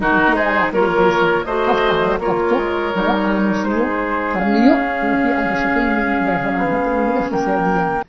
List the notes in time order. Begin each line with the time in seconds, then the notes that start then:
0.00 D#4 F#4 A#4
0.34 G#4 C5
0.71 A#3 F4 A#4 C#5
1.44 A3 F#4 C5 D#5
2.19 A#3 F4 A#4 C#5
2.56 G#3
2.94 G3 D#4
3.63 G#3 C5
3.71 G#4
4.37 C#4 F5
6.57 B3
7.30 A#3 A#4 G5